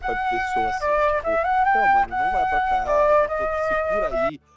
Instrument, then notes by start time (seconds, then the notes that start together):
flute
0.01 F#5
0.80 D5
1.23 E5
1.44 F#5
1.64 G5
2.10 F#5
2.86 D5
3.27 D#5
4.10 E5